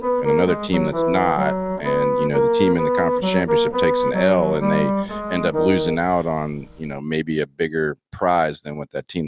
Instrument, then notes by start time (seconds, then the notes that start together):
bassoon
0.00 B3
0.23 A#3
0.45 G#3
0.72 F#3
0.91 E3
1.36 F#3
1.83 B3
2.32 A#3
2.75 B3
3.21 F#3
3.47 A#3
3.72 B3
4.12 F#3
4.59 G3
5.08 G#3
5.51 D#3